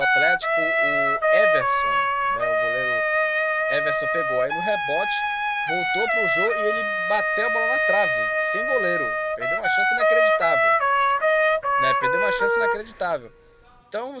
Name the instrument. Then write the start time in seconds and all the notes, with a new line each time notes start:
trumpet
0.00 F#5
0.41 E5
1.21 D#5
1.60 C#5
2.39 D#5
4.49 G#5
5.68 F#5
6.08 E5
6.48 D#5
9.40 E5
9.63 F#5
9.99 D#5
10.40 E5
10.79 C#5
11.21 D#5
11.63 C#5
12.01 B4
12.39 A#4